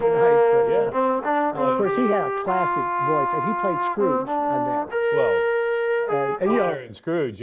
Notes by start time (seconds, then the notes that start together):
0.00 A#3
0.92 C4
1.24 D4
1.55 C4
1.84 G4
2.47 F4
3.99 C4
4.26 D4
4.91 A#4
6.08 G#4
6.45 G4